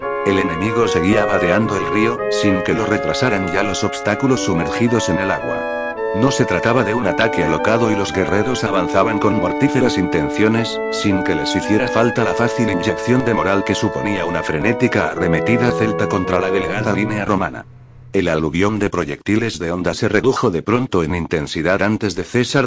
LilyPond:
<<
  \new Staff \with { instrumentName = "trumpet" } { \time 4/4 \tempo 4 = 111 cis''2 dis''4 cis''4 | dis''4 f''2. | fis''8 gis''8 a''4 gis''4 a''4~ | a''4 fis''4 g''2 |
fis''2.~ fis''8 e''8~ | e''8 fis''4 gis''4 a''4.~ | a''2. fis''4 | e''4 cis''2 b'4 | }
  \new Staff \with { instrumentName = "horn" } { \time 4/4 gis'4 ais'4 c''4 gis'4 | c''4 cis''2. | b'4 cis''4 d''4 cis''4~ | cis''4 a'4 b'4 a'4~ |
a'1~ | a'4. b'4 cis''4.~ | cis''2. b'8 a'8 | gis'2 fis'8 e'8 dis'4 | }
  \new Staff \with { instrumentName = "trombone" } { \time 4/4 f'4. fis'4. f'4 | gis'1 | fis'4 e'2.~ | e'4 d'2 e'4 |
d'2.~ d'8 a8~ | a8 d'2 e'4.~ | e'2. dis'4 | b2 ais4 fis4 | }
  \new Staff \with { instrumentName = "tuba" } { \time 4/4 cis'8 c'8 ais4 gis4 cis4 | gis4 cis'2. | d'4 cis'4 b4 a4~ | a4 d'8 c'8 b4 cis'4 |
d'2.~ d'8 cis'8~ | cis'8 d'4 b4 a4.~ | a2. b4 | e2 fis4 b,4 | }
>>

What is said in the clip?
El enemigo seguía vadeando el río, sin que lo retrasaran ya los obstáculos sumergidos en el agua. No se trataba de un ataque alocado y los guerreros avanzaban con mortíferas intenciones, sin que les hiciera falta la fácil inyección de moral que suponía una frenética arremetida celta contra la delgada línea romana. El aluvión de proyectiles de onda se redujo de pronto en intensidad antes de cesar